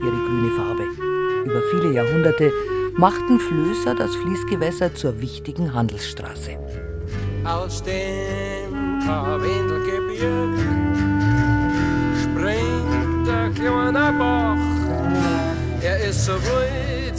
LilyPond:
\new Staff \with { instrumentName = "clarinet" } { \time 4/4 \tempo 4 = 124 f'2 fis'4 gis'4 | ais'4 gis'8 fis'8 f'2~ | f'2 gis'2~ | gis'1~ |
gis'2 cis'4 fis'4~ | fis'4 e'4 d'2~ | d'2 e'8 d'8 e'4 | d'2. cis'4 | }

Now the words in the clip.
ihre grüne Farbe. Über viele Jahrhunderte machten Flößer das Fließgewässer zur wichtigen Handelsstraße. Aus dem Karwendelgebirg springt der kleine Bach. Er ist so weit